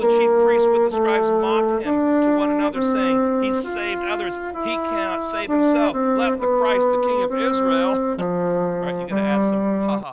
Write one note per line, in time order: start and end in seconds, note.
0.00 0.90 A#3
0.90 1.81 A3
1.84 2.73 D4
2.73 3.63 C4
3.63 4.53 F4
4.53 5.44 E4
5.47 5.92 D4
5.92 6.38 C4
6.38 7.29 B3
7.29 8.17 C4
8.17 9.08 F3
9.10 10.00 G3